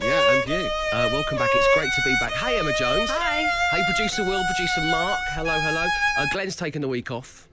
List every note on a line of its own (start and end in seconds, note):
0.01 0.46 C#5
0.46 1.37 D#5
1.37 1.82 C#5
1.82 2.27 F#5
2.28 3.19 D#5
3.20 4.11 F5
4.11 5.44 F#5
5.44 6.35 G#5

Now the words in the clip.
Yeah, and you. Uh, welcome back. It's great to be back. Hey, Emma Jones. Hi. Hey, producer Will, producer Mark. Hello, hello. Uh, Glenn's taking the week off.